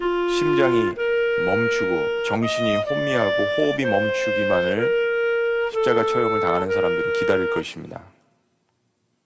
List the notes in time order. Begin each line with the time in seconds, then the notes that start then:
0.00 F4
0.96 A#4
2.41 D#5
2.85 D5
3.81 C5
4.77 A#4
5.72 A4
6.66 A#4